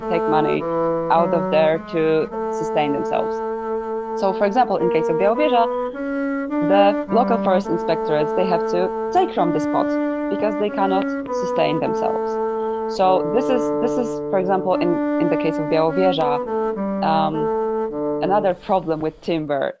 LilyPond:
\new Staff \with { instrumentName = "bassoon" } { \time 4/4 \tempo 4 = 104 a4 e4 fis4 gis4 | a1~ | a16 ais4 b4 cis'4 d'8.~ | d'16 g4 a2~ a8.~ |
a16 d'2~ d'16 cis'4 b8~ | b8 a2 d4.~ | d4. d'2 cis'8 | b8 a8 g4 a4 d4 | }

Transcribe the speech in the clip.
take money out of there to sustain themselves. So, for example, in case of Białowieża, the local forest inspectorates they have to take from this pot because they cannot sustain themselves. So this is this is, for example, in in the case of Białowieża, um, another problem with timber